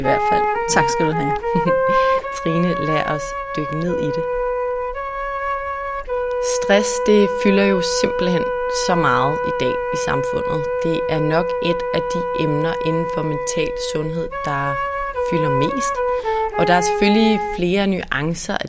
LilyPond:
\new Staff \with { instrumentName = "flute" } { \time 4/4 \tempo 4 = 109 gis'4 ais'4 gis'8 ais'8 c''4 | cis''2. b'4~ | b'4 cis''2 b'4~ | b'1~ |
b'1~ | b'1~ | b'2 cis''4. b'8~ | b'8 cis''8 b'8 a'8 gis'2 | }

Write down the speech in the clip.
hvert fald. Tak skal du have. Trine, lad os dykke ned i det. Stress, det fylder jo simpelthen så meget i dag i samfundet. Det er nok et af de emner inden for mental sundhed, der fylder mest. Og der er selvfølgelig flere nuancer af